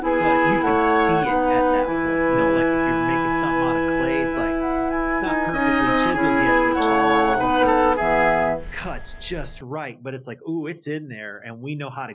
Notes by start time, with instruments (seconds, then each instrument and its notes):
0.00 bassoon B3, clarinet E4, oboe G#4, flute G#5
0.61 bassoon A3, oboe C#5, flute F#5
1.23 bassoon B3, clarinet D#4, oboe B4
1.85 bassoon E3, clarinet E4, flute G#5
4.31 bassoon E4
4.60 flute F#5
4.90 flute G#5
5.23 bassoon D#4
5.52 bassoon C#4, clarinet D#4, oboe D#5
5.85 bassoon C4
6.13 bassoon C#4, clarinet E4, oboe G#4
6.44 bassoon B3
6.72 bassoon A3, oboe C#5, flute F#5
7.34 bassoon B3, clarinet D#4, oboe B4
7.66 oboe A4
7.96 bassoon E3, clarinet B3, oboe G#4, flute E5